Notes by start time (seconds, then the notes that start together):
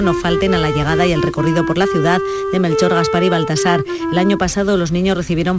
0.00 F4
0.25 G4
0.43 A4
0.87 G4
1.11 F4
1.33 E4
1.78 G4
2.65 A4
3.52 G4
3.85 F4
3.96 E4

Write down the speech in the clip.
no falten a la llegada y el recorrido por la ciudad de Melchor, Gaspar y Baltasar. El año pasado los niños recibieron